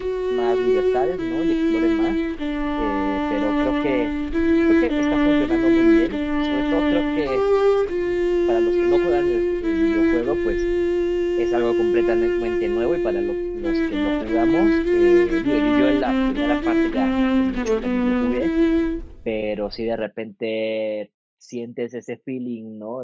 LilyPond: \new Staff \with { instrumentName = "viola" } { \time 4/4 \tempo 4 = 101 fis'2 e'2 | d'2.~ d'16 e'8.~ | e'16 d'4 e'4 d'4.~ d'16~ | d'16 g'4 f'2~ f'8.~ |
f'16 e'4 f'2~ f'8.~ | f'2. e'8 d'8 | e'4 f'8. e'16 d'4 c'8 d'8 | e'8 c'4 b16 a16 b4 e'4 | }